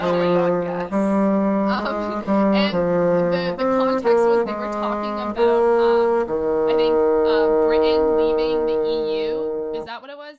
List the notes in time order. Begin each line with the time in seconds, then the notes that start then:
0.00 F3
0.90 G3
1.77 G#3
2.26 G3
2.71 F3
3.56 C4
4.03 A#3
4.45 G#3
5.36 A#3
6.26 D#3